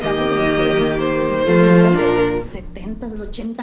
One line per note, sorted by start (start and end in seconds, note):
0.00 1.47 D#3
0.00 1.45 A#3
0.00 1.44 G4
0.00 0.97 D#5
0.99 1.95 C5
1.44 1.95 F3
1.44 1.92 A3
1.44 2.41 F4
1.92 2.45 A#2
1.92 2.40 D4
1.92 2.43 A#4